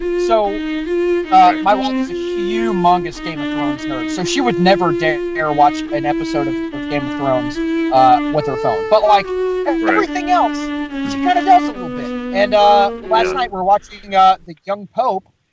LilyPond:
\new Staff \with { instrumentName = "viola" } { \time 4/4 \tempo 4 = 143 f'4 dis'4 f'4 dis'4 | c'4 f'2~ f'8 dis'8 | d'4 dis'4 f'2~ | f'4 dis'4 e'2 |
d'2 e'4 d'4 | a'4. g'8 fis'4 e'4 | d'2 cis'4 d'4 | b2 ais4 fis4 | }